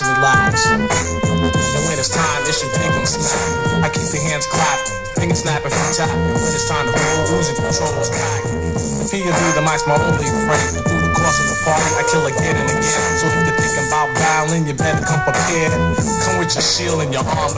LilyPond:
\new Staff \with { instrumentName = "oboe" } { \time 4/4 \tempo 4 = 116 g'4 a'8 b'8 c''2 | b'4 c''4 ais'2 | c''2 ais'2~ | ais'1~ |
ais'4.~ ais'16 c''4 ais'4 a'16~ | a'8. d''2 ais'4 a'16~ | a'1~ | a'8 g'8 fis'4 b'4 a'4 | }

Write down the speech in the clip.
and relax. And when it's time, it should dig 'em smack. I keep the hands clapping, fingers snapping from tapping. When it's time to roll, Uzi patrols back. The P of the mic's my only friend. Through the course of the party, I kill again and again. So if you're thinking about battling, you better come prepared. Come with your shield and your arm